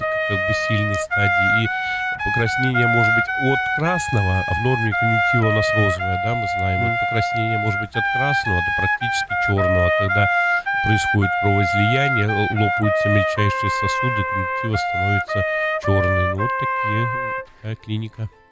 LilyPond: \new Staff \with { instrumentName = "trumpet" } { \time 4/4 \tempo 4 = 110 dis''2 f''4 fis''4 | gis''8 fis''8 f''4 fis''4 gis''4~ | gis''4 f''4 dis''4 f''4~ | f''2~ f''8 g''4 gis''8~ |
gis''8 g''8 f''8 dis''4 f''4 g''8~ | g''8 f''2 g''8 f''8 dis''8~ | dis''8 c''2~ c''8 f''4 | dis''4 d''4 c''2 | }